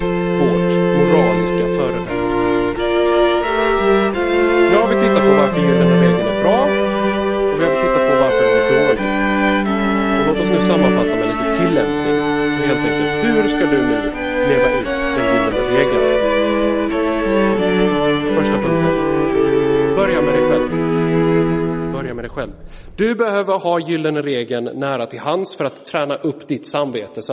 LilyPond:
<<
  \new Staff \with { instrumentName = "violin" } { \time 4/4 \tempo 4 = 87 c''2. ais'4 | d''4 e''4 f''4 e''4 | d''2. e''4 | fis''4 g''4 e''4 d''4 |
e''4 fis''2.~ | fis''8 g''4 fis''8 e''8 d''4.~ | d''8 cis''4 d''4 b'4. | a'4 b'4 gis'2 | }
  \new Staff \with { instrumentName = "violin" } { \time 4/4 a'2. f'4 | ais'2 c''2~ | c''4 b'2 c''4~ | c''4 b'4 a'2~ |
a'1~ | a'8 b'4 cis''4 b'4.~ | b'8 a'2~ a'8 g'4~ | g'4 fis'4 e'2 | }
  \new Staff \with { instrumentName = "viola" } { \time 4/4 f'2. d'4 | f'4 g'4 f'4 g'4 | a'4 g'2. | a'4 d'4 cis'4 d'4~ |
d'8 cis'8 d'2.~ | d'4. cis'4 fis'4 e'8~ | e'4. d'4. e'4~ | e'4 b2. | }
  \new Staff \with { instrumentName = "cello" } { \time 4/4 f2. ais,4 | ais4 a8 g8 a4 g4 | f4 g2 c'4 | a4 g2 fis4 |
a4 d2~ d8 d'8~ | d'8 b4 ais4 b8 a8 gis8~ | gis8 a8 g8 fis8 d8 g8 e8 d8 | cis4 dis4 e2 | }
>>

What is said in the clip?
vårt moraliska föredöme. Nu har vi tittat på varför gyllene regeln är bra och vi har tittat på varför den är dålig. Och låt oss nu sammanfatta med lite tillämpning. Så helt enkelt, hur ska du nu leva ut den gyllene regeln? Första punkten. Börja med dig själv. Börja med dig själv. Du behöver ha gyllene regeln nära till hands för att träna upp ditt samvete så